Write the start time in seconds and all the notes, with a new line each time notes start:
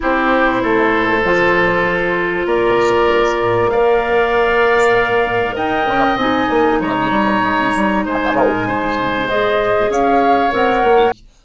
0.00 C4 E4 G4 C5
0.62 A3 A4
1.24 F3 F4
2.45 A#3 A#4 D5
3.69 A#4 D5 F5
5.55 D#4 D#5 G5
5.86 C#4
6.15 C4 D#4 G#5
6.50 A#3
6.80 G#3 C#5 A#5
7.10 G3
7.43 G#3
7.75 G3
8.05 G#3 C5 G#5
8.36 A#4
8.67 C5
9.28 G#4 D#5
9.88 C#4 C#5 F5
10.50 C4 A#4 F#5
10.83 A#3